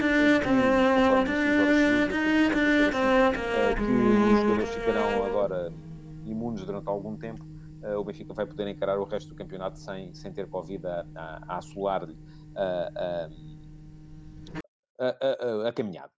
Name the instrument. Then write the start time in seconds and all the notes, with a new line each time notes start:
cello
0.00 D4
0.44 C4
1.26 D4
2.11 D#4
2.53 D4
2.92 C4
3.34 A#3
3.77 G#3
4.59 A#3
5.42 D#3